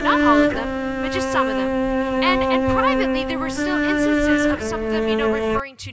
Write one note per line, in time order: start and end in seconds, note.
0.00 0.51 D4
0.54 3.55 C4
3.55 4.57 D4
4.59 5.60 A3